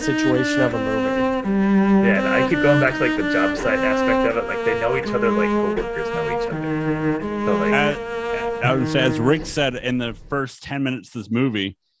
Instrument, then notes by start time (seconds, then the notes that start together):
cello
0.00 D#4
0.35 D4
0.71 C4
1.43 G3
2.15 C4
2.51 D4
2.90 D#4
3.20 D4
3.62 C4
4.30 A#3
5.04 G#3
5.80 A#3
6.51 D#3
7.21 G#3
7.91 A#3
8.67 D#3